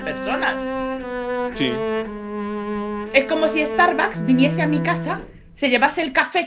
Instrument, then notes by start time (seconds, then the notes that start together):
cello
0.00 C4
1.01 B3
1.53 A3
2.05 G#3
3.07 A3
4.13 E3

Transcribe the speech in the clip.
personas. Sí. Es como si Starbucks viniese a mi casa, se llevase el café